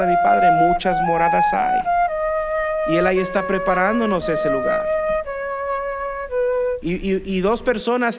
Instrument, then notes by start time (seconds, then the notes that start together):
flute
0.00 F5
0.82 F#5
1.04 G#5
1.56 F#5
1.84 F5
2.07 D#5
3.14 C#5
4.19 D#5
5.24 C#5
6.28 B4